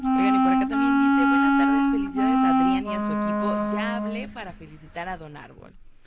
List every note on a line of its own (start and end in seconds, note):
0.00 0.68 C4
0.68 2.09 C#4
2.13 2.82 C4
2.82 4.23 G#3